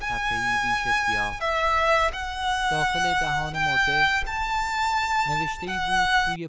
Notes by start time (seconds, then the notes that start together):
0.00 G#5
1.40 E5
2.12 F#5
3.53 G5
4.26 A5
5.66 F#5